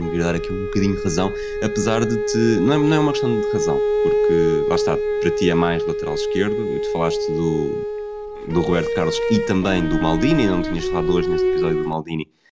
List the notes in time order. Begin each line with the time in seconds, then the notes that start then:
0.00 G#4
8.50 A#4
9.62 D#4
10.78 F#4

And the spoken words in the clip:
me vir dar aqui um bocadinho de razão, apesar de te. Não é, não é uma questão de razão, porque lá está, para ti é mais lateral esquerdo, tu falaste do, do Roberto Carlos e também do Maldini, não tinhas falado hoje neste episódio do Maldini,